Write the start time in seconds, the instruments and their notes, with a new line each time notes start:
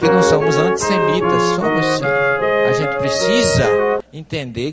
0.01 tuba F#3, trombone A#3, horn C#4, trumpet F#4
0.21 tuba G#3
0.39 tuba A3, trombone C#4, horn F#4, trumpet C#5
0.78 tuba G#3, trombone D#4, horn G#4, trumpet C5
0.98 tuba F#3
1.19 tuba F3, trombone F4, trumpet C#5
1.60 tuba D#3, trombone F#4, horn A#4, trumpet D#5
1.79 horn C5
1.99 tuba C#3, trombone G#4, horn C#5, trumpet F5
2.38 tuba G#3, horn C5, trumpet D#5
2.79 tuba C#4, horn C#5, trumpet F5
3.02 trumpet D#5
3.18 tuba F#3, trombone A#4
3.60 tuba G#3, trombone G#4, horn C5
3.78 trombone F#4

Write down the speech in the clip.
que não somos antissemitas. Somos sim. A gente precisa entender